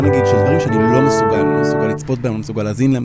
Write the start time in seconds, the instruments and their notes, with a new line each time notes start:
0.00 tuba G2, trombone B3, horn D4, trumpet G4
0.65 tuba C#3, trombone A3, horn E4, trumpet A4
1.32 tuba D3, horn D4, trumpet F#4